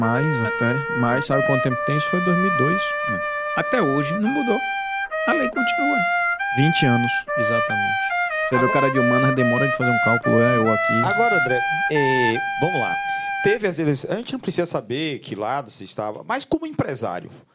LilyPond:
\new Staff \with { instrumentName = "trumpet" } { \time 4/4 \tempo 4 = 141 ais'2. dis''4 | d''1~ | d''2 g''2 | dis''4 f''2 g''4~ |
g''4 d''4 g''4 f''8 dis''8 | c''4 d''4 dis''4 f''4 | d''4 e''4 f''4 g''4 | a''4 g''2. | }